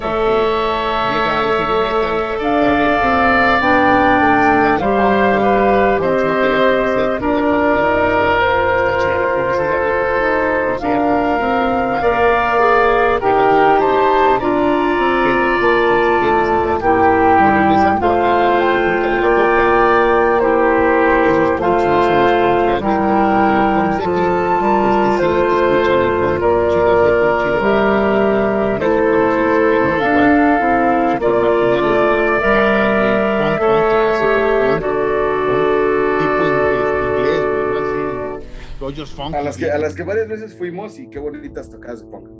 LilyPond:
<<
  \new Staff \with { instrumentName = "flute" } { \time 4/4 \tempo 4 = 50 e''2 f''4 g''4 | f''4 dis''4 d''4 c''4~ | c''4 f''2 g''8 a''8 | ais''4 a''4 g''4 f''8 g''8~ |
g''4 c''4 f''4 g''4 | a''4 c''4 d''4 e''4 | c''4 f''4 d''4 e''4~ | e''4 d''2. | }
  \new Staff \with { instrumentName = "oboe" } { \time 4/4 cis''2 d''2 | c''8 b'8 c''4 ais'2 | a'4 ais'4 d''4 ais'8 c''8 | d''2 g'4 c''4 |
d''4 g'4 c''4 ais'4 | a'8 ais'8 c''4 ais'2 | a'2 d''2 | cis''4 a'2. | }
  \new Staff \with { instrumentName = "clarinet" } { \time 4/4 a'2. d'4 | g'2 f'2~ | f'2 ais'8 gis'8 g'4 | f'2 e'4 f'4~ |
f'4 e'4 f'4 e'4 | f'2. g'4 | e'4 d'8 e'8 f'4 ais'4 | a'8 g'8 fis'2. | }
  \new Staff \with { instrumentName = "bassoon" } { \time 4/4 a2 d'8 c'8 b8 a8 | g4 c'4 d'8 dis'8 f'4~ | f'8 dis'8 d'8 c'8 ais4 dis'4 | d'8 c'8 ais8 a8 ais8 g8 a4 |
ais2 a4 g4 | f8 g8 a4 ais4 g4 | a4 d'8 c'8 ais8 a8 g4 | a4 d2. | }
>>